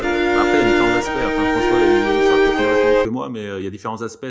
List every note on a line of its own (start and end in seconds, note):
0.00 1.02 D4
0.00 1.03 F4
0.00 2.56 A#4
0.00 1.03 F5
1.04 3.05 D#4
1.04 1.56 D#4
1.04 3.05 G5
1.58 2.04 F4
2.04 2.54 G4
2.54 3.05 G#4
2.54 3.05 C5